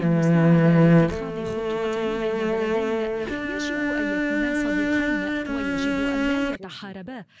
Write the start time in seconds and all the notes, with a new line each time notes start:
0.00 E3
1.09 A3
3.28 D4
5.45 C#4